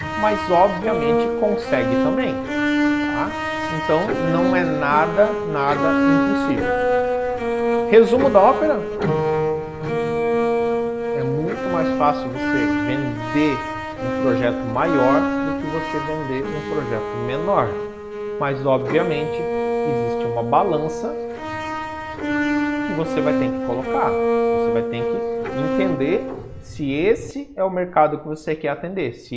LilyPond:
\new Staff \with { instrumentName = "double bass" } { \time 4/4 \tempo 4 = 73 dis'4 ais4 c'4 d'4 | dis'4 c'4 gis4 cis'4 | b4 ais4 gis4 dis4 | ais2 c'4 d'4 |
dis'4 c'4 cis'4 dis'4 | gis2. ais4~ | ais2 dis'4 d'4 | c'4 ais2 c'4 | }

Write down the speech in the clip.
mas obviamente consegue também, tá? Então não é nada, nada impossível. Resumo da ópera: é muito mais fácil você vender um projeto maior do que você vender um projeto menor. Mas obviamente existe uma balança que você vai ter que colocar. Você vai ter que entender se esse é o mercado que você quer atender, se